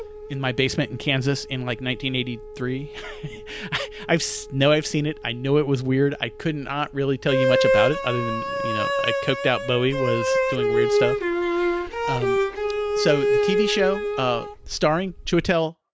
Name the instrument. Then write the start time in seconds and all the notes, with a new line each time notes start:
violin
0.00 G#4
7.27 C5
7.91 C#5
9.91 C5
10.56 G#4
11.21 F4
11.91 A#4
12.20 G4
12.55 G#4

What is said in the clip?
in my basement in Kansas in like 1983. I've know I've seen it. I know it was weird. I could not really tell you much about it other than you know a coked out Bowie was doing weird stuff. Um, so the TV show, uh, starring Chiwetel